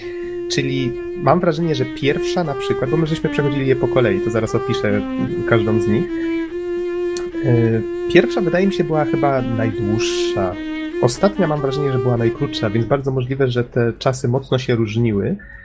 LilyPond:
\new Staff \with { instrumentName = "viola" } { \time 4/4 \tempo 4 = 148 f'1 | dis'4 f'4 g'4 f'8 dis'8 | d'4 f'2 g'4 | c'4 f'2 e'4 |
f'2 e'4 f'4~ | f'2 e'4 c'4 | f'2 dis'4 f'8 dis'8 | d'8 g'4. f'8 dis'4. | }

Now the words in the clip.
Czyli mam wrażenie, że pierwsza na przykład, bo my żeśmy przechodzili je po kolei, to zaraz opiszę mm, każdą z nich. Y, Pierwsza wydaje mi się była chyba najdłuższa. Ostatnia mam wrażenie, że była najkrótsza, więc bardzo możliwe, że te czasy mocno się różniły,